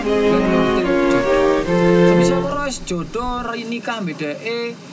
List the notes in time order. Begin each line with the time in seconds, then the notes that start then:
0.00 G#3 C4 G#4 D#5
0.45 F#4
0.82 A#3 C#4 F4 C#5
1.23 D#4 G4
1.64 F3 F4 A4 C5